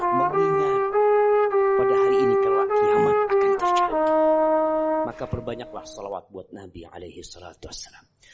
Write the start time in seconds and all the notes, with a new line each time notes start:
0.00 F4
0.32 G4
0.92 G#4
1.50 G4
2.69 G#4
3.28 G4
3.60 F4
3.90 D#4